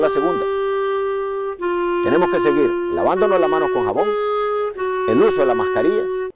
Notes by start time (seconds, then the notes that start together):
0.00 G4
1.58 F4
3.13 F#4
3.93 G#4
4.75 F#4